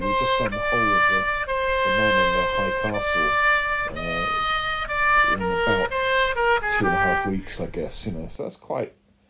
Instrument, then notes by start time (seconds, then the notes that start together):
oboe
0.00 C5
0.51 D5
1.47 C5
2.92 D5
3.95 D#5
4.88 D5
5.39 A#4
5.90 C5
6.35 A#4
6.61 G#4
6.83 G4